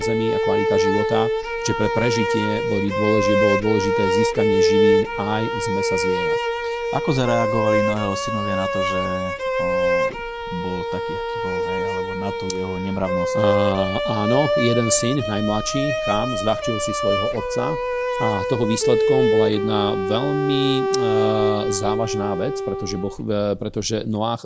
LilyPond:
\new Staff \with { instrumentName = "violin" } { \time 4/4 \tempo 4 = 83 a'2 ais'2 | c''4 ais'4 a'4 ais'4~ | ais'2 c''4 cis''4~ | cis''4 c''4 ais'2~ |
ais'2 c''4 d''4~ | d''4 dis''2 d''4 | b'2 a'4 g'4~ | g'1 | }